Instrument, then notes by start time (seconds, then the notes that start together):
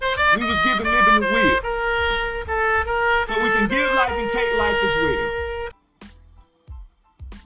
oboe
0.01 C5
0.17 D5
0.40 D#5
0.84 D5
1.21 C5
1.63 A#4
2.47 A4
2.85 A#4
3.27 A4
3.69 C5
4.07 A#4